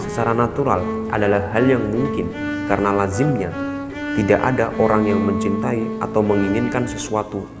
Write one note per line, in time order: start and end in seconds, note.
0.00 0.76 G#3
0.76 1.15 A3
1.15 1.53 B3
1.53 1.92 C#4
1.95 2.32 A3
2.32 3.11 D4
3.12 3.50 B3
3.50 3.90 C#4
3.92 4.70 D4
4.71 6.26 A3
6.26 7.05 D4